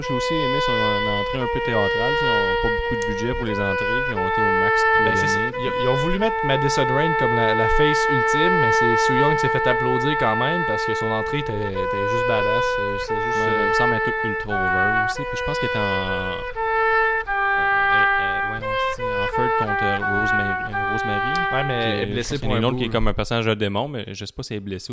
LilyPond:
\new Staff \with { instrumentName = "oboe" } { \time 4/4 \tempo 4 = 87 b'2 ais'2~ | ais'4 b'4 a'2 | b'4 a'2.~ | a'1~ |
a'4 b'2 a'4~ | a'4 fis'4 b'2 | a'4 g'2 c''8 b'8 | a'8 g'8 fis'4 g'2 | }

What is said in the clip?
J'ai aussi aimé son en- entrée un peu théâtrale. Ils n'ont pas beaucoup de budget pour les entrées, puis ils ont été au max qu'ils pouvaient Ben, c'est donner. Ils, puis- ils ont voulu mettre Madison Rain comme la, la face ultime, mais c'est Soo Young qui s'est fait applaudir quand même parce que son entrée était, était juste badass. Euh, C'était juste. Ouais, euh, me semble être ultra over aussi. Puis je pense qu'elle était en. Eh, euh, ouais, en third contre euh, Rosemary. euh, Rosemary. ouais, mais Qui elle est blessée pour un une autre bout. qui est comme un personnage de démon, mais je sais pas si elle est blessée